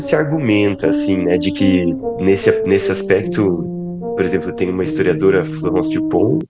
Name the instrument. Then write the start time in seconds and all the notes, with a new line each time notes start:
tuba
0.00 C#4
0.82 D4
1.58 C4
2.02 A#3
2.41 A3
2.80 G3
3.22 F3
4.01 A#3
4.82 D#3
5.61 D#4